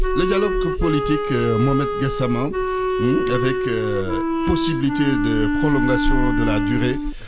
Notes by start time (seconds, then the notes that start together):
0.00 F#4
0.78 G#4
2.50 F#4
4.05 E4
4.85 D4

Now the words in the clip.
Le dialogue politique, euh, Mohamed Gassama, hum, avec euh, possibilité de prolongation de la durée,